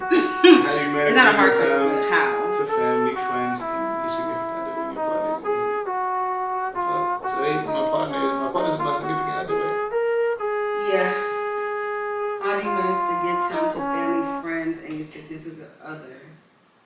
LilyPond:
\new Staff \with { instrumentName = "trombone" } { \time 4/4 \tempo 4 = 133 fis'2. ais'4 | gis'2 a'4 fis'4 | e'2. dis'4 | gis'4 fis'2 f'4 |
fis'4 dis'4 cis'4 dis'8 f'8 | fis'4 gis'4 ais'4 gis'4~ | gis'2.~ gis'8 g'8 | f'2 dis'8 cis'4. | }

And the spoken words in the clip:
How do you manage It's not a hard question, time but how? to family, friends, and your significant other when your partner is emotionally? The fuck? So they, my partner, my partner my significant other, right? Yeah. How do you manage to give time to family, friends, and your significant other